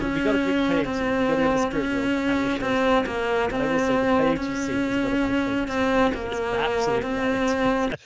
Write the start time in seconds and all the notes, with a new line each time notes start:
0.00 C#4
0.85 C4
1.71 C#4
2.61 C4
3.06 A#3
3.50 C4
4.36 C#4
5.68 C4
6.14 A#3
7.01 C4